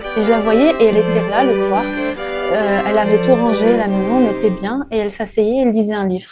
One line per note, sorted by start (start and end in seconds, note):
0.00 0.42 B3
0.00 0.87 G4
0.00 0.64 D5
0.00 0.21 G5
0.21 0.43 F5
0.42 0.85 C4
0.42 0.86 E5
0.66 1.30 C5
0.88 1.29 F3
0.88 1.32 A4
0.88 1.72 D5
1.29 1.93 G3
1.29 1.75 G4
1.29 1.94 B4
1.72 2.16 D4
1.72 2.15 G5
1.94 2.14 A3
1.94 2.15 C5
2.14 2.57 B3
2.14 3.01 G4
2.14 2.58 D5
2.14 2.59 F5
2.58 3.02 C4
2.58 3.44 C5
2.58 3.02 E5
3.02 3.45 F3
3.02 3.41 A4
3.02 3.87 D5
3.41 3.62 G4
3.41 3.86 B4
3.47 3.86 G3
3.62 3.84 F4
3.86 4.72 C3
3.86 4.73 D#4
3.86 4.72 G4
3.86 4.73 C5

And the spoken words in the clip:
Et je la voyais et elle était là le soir. Euh, elle avait tout rangé, la maison, on était bien. Et elle s'asseyait, elle lisait un livre.